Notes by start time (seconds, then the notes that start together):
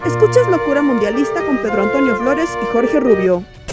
0.00 A#2 F4 A#4 D5
0.56 A#3
1.11 A3 G4
1.37 G3 D#5
1.65 A3 F4 C5 F5
2.19 A#3 A#4 D5
2.75 A3 G4
3.04 G3 D#5